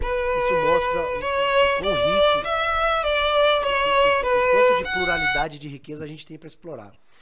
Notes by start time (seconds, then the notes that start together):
0.02 B4
1.21 C#5
1.83 D5
2.44 E5
3.03 D5
3.63 C#5
4.22 B4
4.85 F#5